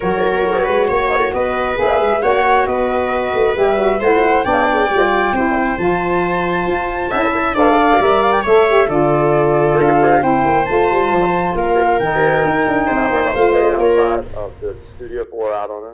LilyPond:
<<
  \new Staff \with { instrumentName = "flute" } { \time 4/4 \tempo 4 = 135 cis''2. dis''4 | e''4 fis''4 dis''2 | e''4 fis''4 g''2~ | g''4 a''2.~ |
a''4 f''4 e''8 f''16 g''16 e''4 | d''2 f''4 g''4 | a''2 f''4 g''4~ | g''2 f''8 dis''8 cis''4 | }
  \new Staff \with { instrumentName = "viola" } { \time 4/4 ais'4. b'8 cis''4 b'4~ | b'4 cis''4 b'2~ | b'4 c''4 d''2 | c''1 |
e''4 d''2 cis''4 | a'2. c''4~ | c''2 ais'2~ | ais'4 c''2 ais'4 | }
  \new Staff \with { instrumentName = "saxophone" } { \time 4/4 fis'1 | gis'4 fis'2. | g'8 fis'8 e'4 d'4 f'4 | e'4 f'2. |
e'4 a'4 ais'4 a'8 g'8 | f'2. e'4 | f'2. dis'4~ | dis'2 f'2 | }
  \new Staff \with { instrumentName = "tuba" } { \time 4/4 fis4. gis8 ais4 b4 | ais8 gis8 ais4 b4. a8 | g4 a4 b4 g4 | c'4 f2 f'4 |
cis'4 d'4 g4 a4 | d2 d'4 c'8 ais8 | a8 g8 f4 ais4 dis4 | dis'8 d'8 c'8 ais8 a4 ais4 | }
>>